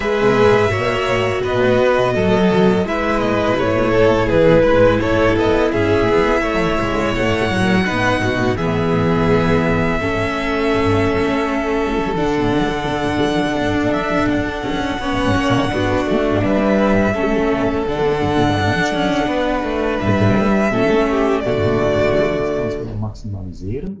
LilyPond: <<
  \new Staff \with { instrumentName = "violin" } { \time 4/4 \tempo 4 = 84 e''2 dis''2 | e''8 dis''8 cis''4 b'4 cis''8 dis''8 | e''2 fis''2 | e''1~ |
e''4 fis''2~ fis''8 e''8 | fis''2. e''4~ | e''4 fis''2. | e''2 d''2 | }
  \new Staff \with { instrumentName = "violin" } { \time 4/4 b'4 cis''4 b'4 a'4 | b'4. a'8 gis'8 b'8 a'4 | gis'4 cis''2 b'8 fis'8 | gis'2 a'2~ |
a'1~ | a'4 cis''4 fis'4 b'4 | a'2. b'4~ | b'4 a'8 g'8 fis'2 | }
  \new Staff \with { instrumentName = "viola" } { \time 4/4 gis'4 fis'2. | e'1~ | e'2. dis'4 | b2 cis'2~ |
cis'4 d'2.~ | d'4 cis'4 d'2 | cis'4 d'2.~ | d'4 cis'4 a2 | }
  \new Staff \with { instrumentName = "cello" } { \time 4/4 gis4 ais4 b4 fis4 | gis4 a4 e8 gis8 a8 b8 | cis'8 b8 a8 gis8 a8 fis8 b8 b,8 | e2 a2~ |
a4 d2 d'4~ | d'8 cis'8 b8 ais8 b8 a8 g4 | a4 d4 d'8 cis'8 b8 a8 | g4 a4 d2 | }
>>